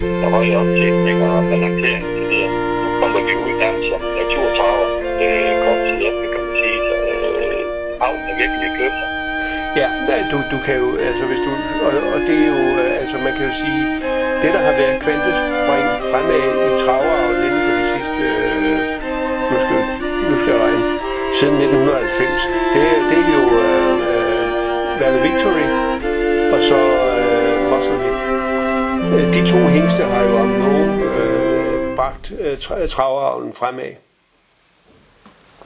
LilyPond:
<<
  \new Staff \with { instrumentName = "violin" } { \time 4/4 \tempo 4 = 60 c''2 ais'2 | d''4 f''4 d''2 | g''2. ais''4 | gis''4 g''4 gis''4 g''8 f''8 |
dis''4 f''4 g''4 a''4 | ais''2 a''2 | g''2 f''2 | e''4 d''2 c''4 | }
  \new Staff \with { instrumentName = "violin" } { \time 4/4 a'2 f'2 | ais'4 c''4 ais'2~ | ais'1~ | ais'2 c''4 d''4 |
c''4. ais'4. c''4 | d''4 c''2 d''4~ | d''4 c''8 ais'8 a'4 g'4~ | g'4 a'4 g'2 | }
  \new Staff \with { instrumentName = "viola" } { \time 4/4 f'2 d'2 | f'1 | dis'2. f'8 dis'8 | f'4 dis'2 d'4 |
g'4 f'4 dis'2 | f'4 g'4 f'2~ | f'4 e'4 f'4 d'4 | c'4. b16 a16 b4 e'4 | }
  \new Staff \with { instrumentName = "cello" } { \time 4/4 f2 ais,2 | ais4 a4 ais2 | dis'2. d'4~ | d'4 dis'4 c'4 b4 |
c'4 d'4 dis'4 c'4 | d'4 e'4 f'8 e'8 d'8 c'8 | ais4 c'4 d'4 b4 | c'4 f4 g4 c4 | }
>>